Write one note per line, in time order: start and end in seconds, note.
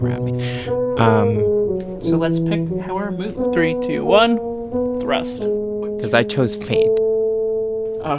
0.00 0.66 B2
0.66 1.00 B3
1.02 1.34 A#3
1.34 1.67 G#3
1.67 2.00 F#3
2.03 2.68 E3
2.68 3.36 F#3
3.37 4.04 B3
4.04 4.71 A#3
4.71 5.38 B3
5.38 6.71 G#3
6.71 8.06 A3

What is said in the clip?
around me. Um so let's pick our move. Three, two, one, thrust because I chose feint. Oh,